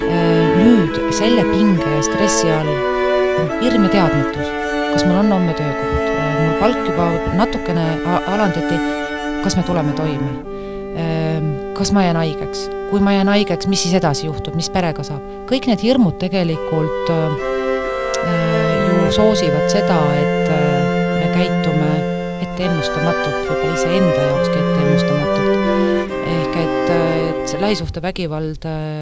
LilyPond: <<
  \new Staff \with { instrumentName = "violin" } { \time 4/4 \tempo 4 = 69 a'4 b'4 cis''4 d''4 | e''4 fis''4 e''2~ | e''4 fis''2. | d''1~ |
d''1 | e''2 f''2~ | f''2 g''4 f''8 dis''8 | d''2 c''2 | }
  \new Staff \with { instrumentName = "violin" } { \time 4/4 e'2 a'4 b'4 | a'1~ | a'1 | g'1~ |
g'2. b'4 | c''1~ | c''2 d''4 c''4~ | c''4 b'4 g'2 | }
  \new Staff \with { instrumentName = "viola" } { \time 4/4 cis'4 e'2 fis'4 | e'4 d'4 cis'2~ | cis'4 d'2 c'4 | b1~ |
b2. g'4~ | g'4 a'2.~ | a'2 g'2 | gis'4 g'8 f'8 dis'2 | }
  \new Staff \with { instrumentName = "cello" } { \time 4/4 a4 gis4 a4 b4 | cis'4 d'4 a2~ | a4 d'2 d4 | g1~ |
g1 | c'8 ais8 a8 g8 f2~ | f2 b4 c'4 | f4 g4 c2 | }
>>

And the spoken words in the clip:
nüüd selle pinge ja stressi all noh, hirm ja teadmatus kas mul on homme töökoht, äh, mul palk juba natukene alandati, kas me tuleme toime? Ähm, kas ma jään haigeks, kui ma jään haigeks, mis siis edasi juhtub, mis perega saab, kõik need hirmud tegelikult äh, äh, ju soosivad seda, et me käitume etteennustamatult, võib-olla iseenda jaokski etteennustamatult. ehk et, et see lähisuhtevägivald,